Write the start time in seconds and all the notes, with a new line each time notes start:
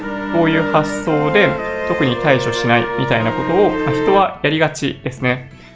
0.00 G3 D4 A#4
1.05 A3 C4 C5 F5
1.58 F4 D#5
2.11 A#3 D5
2.63 A#4
3.16 F3 D#4 C5
3.71 A4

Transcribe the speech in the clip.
そういう発想で特に対処しないみたいなことを、まあ、人はやりがちですね。